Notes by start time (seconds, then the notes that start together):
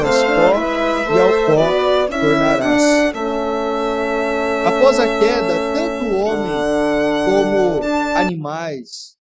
0.00 A3 C4 C5 F5
0.27 D4
0.52 G#3 E4 B4 E5
1.04 A3 A4 C5
1.56 B3 F#4 B4 D5
2.08 C#4 E4 A4 E5
2.60 D4 F#5
3.12 A3 C#4 E5
6.25 D3 D4 F#5
7.81 D4 A5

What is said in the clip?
és pó, e ao pó tornarás. Após a queda, tanto o homem como animais,